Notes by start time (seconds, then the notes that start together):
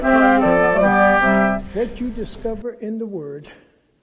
0.00 C4 G4 E5
0.20 F5
0.39 F3 A4 D5
0.59 B3
0.72 A3
0.79 G3 B3 G4
1.19 C3 G3 E5